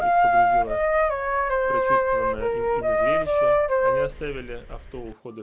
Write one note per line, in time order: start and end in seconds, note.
0.00 0.65 F5
0.66 1.09 D#5
1.09 1.49 C#5
1.49 2.35 C5
2.39 2.81 A#4
2.81 3.24 D#5
3.25 3.68 D5
3.68 4.11 C5